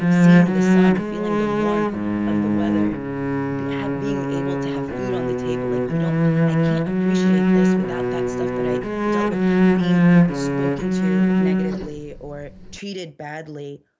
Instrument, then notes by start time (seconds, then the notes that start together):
cello
0.00 F3
0.46 F#3
0.97 G#3
1.93 G#2
2.92 C#3
4.91 B2
5.88 E3
6.85 F#3
7.83 B2
8.83 G#3
9.32 F#3
9.80 F3
10.28 C#3
10.81 F#3